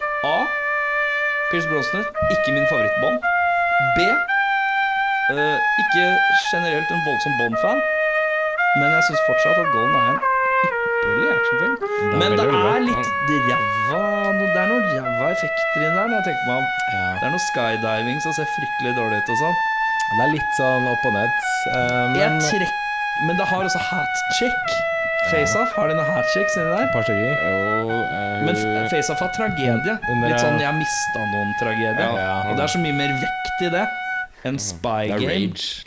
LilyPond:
\new Staff \with { instrumentName = "trumpet" } { \time 4/4 \tempo 4 = 56 d''2 dis''4 f''4 | g''4 gis''8 g''8 gis''4 dis''4 | f''8 dis''8 cis''8 c''8 ais'4 gis'4 | cis''4 dis''4 e''4 fis''4 |
gis''2 a''4 gis''4 | fis''4 gis''4 fis''4 e''4 | dis''4 e''4 fis''2 | gis''2 fis''2 | }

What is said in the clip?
A. Pierce Brosnan, ikke min favorittbånd. B. Uh, ikke generelt en voldsom Bond-fan, men jeg syns fortsatt at Golden er en ypperlig actionfilm. Det Men det er litt ræva Det er noen ræva effekter inni der, når jeg tenker meg om. Ja. Det er noe skydiving som ser fryktelig dårlig ut og sånn. Ja, Det er litt sånn opp og ned. Uh, men men det har også hat check. FaceOff, har de noen hatchicks inni der? et par stykker. Jo, eh, Men F- FaceOff har tragedie. Litt sånn 'jeg mista noen'-tragedie. Ja. Og det er så mye mer vekt i det enn Spy det er Game. rage.